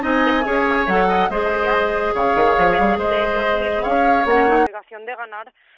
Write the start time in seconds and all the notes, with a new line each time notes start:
0.00 C4 D#4 D#5 G#5
0.43 C#4 G#4 C#5
0.87 F#3 A4 F#5
1.08 D#5
1.29 G#3 G#4 C5 D#5
2.13 C#3 C#5 F5
2.35 D#3
2.58 F3
2.78 G3
2.97 G#3 C5 D#5
3.83 C#4 C#5 F5
4.25 A#3 C#4 F#5
4.47 D#4